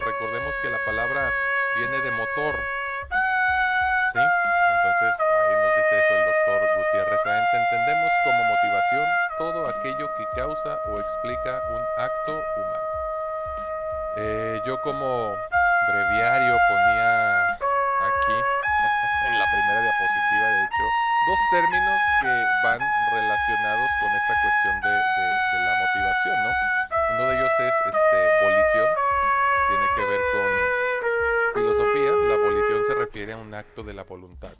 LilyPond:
\new Staff \with { instrumentName = "trumpet" } { \time 4/4 \tempo 4 = 58 cis''2. fis''4 | f''4 dis''2 f''4~ | f''4 dis''2.~ | dis''2. f''4~ |
f''4 cis''4 gis''2 | ais''4 gis''8 fis''8 gis''2 | fis''2 e''4 dis''4 | cis''4 b'4 ais'8 gis'4. | }